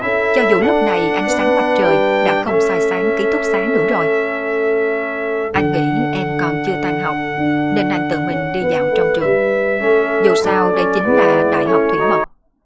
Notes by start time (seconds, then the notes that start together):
0.00 C#4 E4 A4 E5
0.61 D4 F#5
1.26 B3 B4
1.83 G3 G5
2.44 A3 C#4 A4 E5
5.50 D3 D4 F#5
7.37 D4
8.30 C#4
8.61 B3 B4
8.90 A3
9.20 G3 E5
9.79 A3 C#4 A4
10.42 F#3 D4 D5
10.72 C#4
11.03 G#3 B3 E4
11.65 A3 C#4 C#5
11.94 D#4 F#4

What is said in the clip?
Cho dù lúc này ánh sáng mặt trời đã không soi sáng ký túc xá nữa rồi. Anh nghĩ em còn chưa tan học, nên anh tự mình đi dạo trong trường. Dù sao đây chính là Đại học Thủy Mộc.